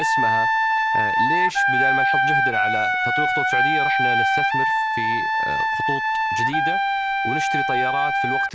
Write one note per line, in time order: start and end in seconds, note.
0.00 1.50 A5
1.54 2.51 G5
2.51 3.51 F#5
3.51 4.50 G5
4.50 6.50 A5
6.51 8.49 G5